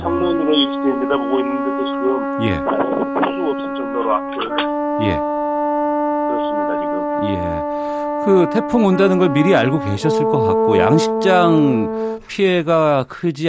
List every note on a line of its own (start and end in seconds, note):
0.00 4.44 C#4
4.45 8.88 D4
8.88 9.98 C#4
9.98 12.21 A3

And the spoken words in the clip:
창문으로 이렇게 내다보고 있는데도 지금 예. 수 없을 정도로 앞을 예. 그렇습니다. 지금 예. 그 태풍 온다는 걸 미리 알고 계셨을 것 같고 양식장 피해가 크지